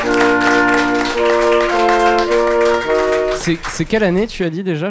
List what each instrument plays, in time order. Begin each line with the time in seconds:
0.00 bassoon A#2, clarinet D4, oboe F4, flute A#4
1.12 bassoon A#3, clarinet F4, oboe A#4, flute D5
1.69 bassoon A3, oboe C5, flute F5
2.25 bassoon A#3, oboe A#4, flute D5
2.83 bassoon D#3, clarinet F#4, flute D#5